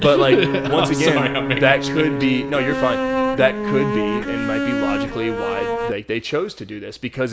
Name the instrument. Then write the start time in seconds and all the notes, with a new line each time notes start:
cello
0.00 C#3
2.57 C4
3.38 G#3
4.23 C#4
5.09 A#3